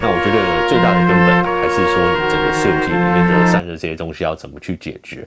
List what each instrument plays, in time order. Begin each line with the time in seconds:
0.00 cello A#3, saxophone F4, oboe A#4, trumpet C#5
0.72 cello F3, trumpet C5
1.07 oboe A4
1.44 cello A#3, oboe A#4, trumpet C#5
2.14 cello D#3, saxophone F#4, trumpet C5
2.88 cello F3, saxophone F4, oboe A4
3.28 saxophone D#4